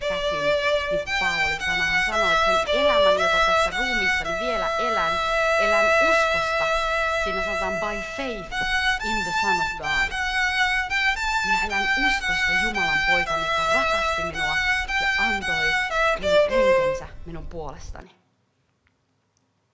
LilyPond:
\new Staff \with { instrumentName = "violin" } { \time 4/4 \tempo 4 = 113 d''2 g''4 fis''4 | e''4 d''4 e''4 fis''4 | e''1~ | e''1 |
fis''4 a''4. g''8 fis''4~ | fis''8 g''8 a''4 g''4 fis''4 | g''4 e''2 fis''4 | g''4 fis''4 e''8 d''8 c''4 | }